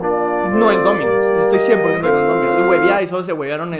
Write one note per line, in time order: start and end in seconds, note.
0.00 0.50 A#3
0.00 0.50 D4
0.00 0.99 F4
0.00 1.52 D5
0.50 0.98 A3
0.50 0.98 C4
0.98 1.98 G3
0.98 1.98 A#3
0.98 1.99 G4
1.52 2.02 D#5
1.99 2.98 A3
1.99 2.98 C4
1.99 2.98 F4
1.99 2.98 F5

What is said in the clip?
No es Domino's. Yo estoy 100% que no es Domino's. Huevía y solo se huevearon el...